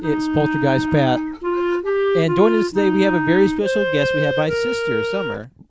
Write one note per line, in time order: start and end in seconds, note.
0.00 1.34 D#4
1.41 1.82 F4
1.82 2.25 G4
2.25 2.69 F4
2.72 3.61 D#4
3.61 4.47 C5
4.47 5.36 A#4